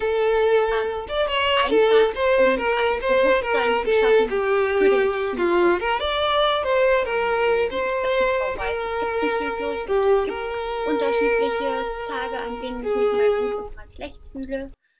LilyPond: \new Staff \with { instrumentName = "violin" } { \time 4/4 \tempo 4 = 140 a'2~ a'8 d''8 cis''4 | a'4 c''4 ais'4 c''4 | ais'4 a'4 g'2~ | g'8 f'4 ais'8 d''4. c''8~ |
c''8 ais'4. c''2 | ais'2. g'4 | ais'1~ | ais'2 gis'2 | }